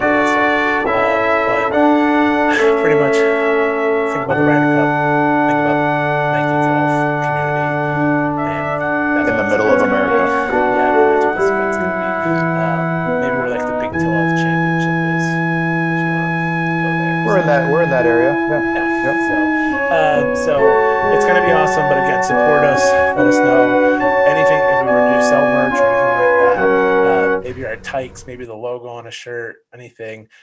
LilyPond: <<
  \new Staff \with { instrumentName = "trumpet" } { \time 4/4 \tempo 4 = 70 d''4 e''4 fis''4 e''4~ | e''4 fis''2.~ | fis''4.~ fis''16 e''8 fis''4.~ fis''16~ | fis''1~ |
fis''16 gis''2.~ gis''8.~ | gis''1 | a''2 gis''4 fis''4 | a''4 gis''2 fis''4 | }
  \new Staff \with { instrumentName = "horn" } { \time 4/4 a'1~ | a'1~ | a'2.~ a'16 cis''8.~ | cis''16 fis'4 b'2~ b'8.~ |
b'1~ | b'2. cis''4~ | cis''2 d''8 cis''8 b'4 | cis''4 d''4 cis''8 b'8 ais'4 | }
  \new Staff \with { instrumentName = "trombone" } { \time 4/4 fis'4 e'4 d'4 cis'4~ | cis'4 d'2.~ | d'2.~ d'16 cis'8.~ | cis'16 d'4 e'2~ e'8 dis'16~ |
dis'16 e'2.~ e'8.~ | e'1 | fis'1~ | fis'2 f'4 cis'4 | }
  \new Staff \with { instrumentName = "tuba" } { \time 4/4 d'4 cis'4 d'4 a4~ | a4 d2.~ | d4~ d16 d'4. cis'8 b8 ais16~ | ais16 b8 a8 g8 fis8 e4 b8.~ |
b16 e2.~ e8.~ | e4 e'4. dis'8 cis'8 b8 | a8 gis8 fis4 b8 cis'8 d'4 | cis'4 b4 cis'4 fis4 | }
>>